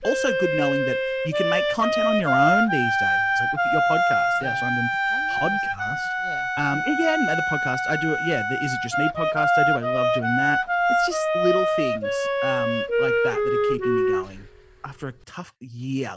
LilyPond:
\new Staff \with { instrumentName = "clarinet" } { \time 4/4 \tempo 4 = 135 c''2. d''4 | dis''4 f''4 g''2 | f''2 g''2~ | g''4 fis''2.~ |
fis''1 | f''8 dis''8 f''4 dis''4 fis''4 | f''4 dis''2 cis''4~ | cis''4 ais'4 gis'4 fis'4 | }